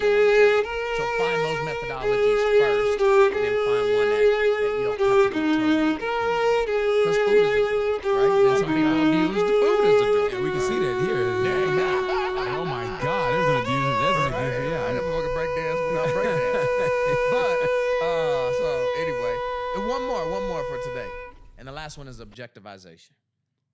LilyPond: \new Staff \with { instrumentName = "violin" } { \time 4/4 \tempo 4 = 90 gis'4 ais'2 gis'4~ | gis'8 g'8 gis'2~ gis'8 g'8 | dis'4 ais'4 gis'2 | g'4 dis'4 gis'4. fis'8~ |
fis'2.~ fis'8 b'8~ | b'8 cis''4 b'2~ b'8~ | b'1~ | b'1 | }